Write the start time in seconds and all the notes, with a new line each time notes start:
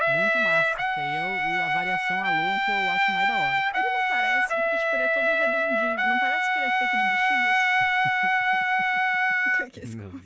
0.00 E5
0.78 F#5
2.24 G5
3.73 F#5
4.49 E5
5.97 F#5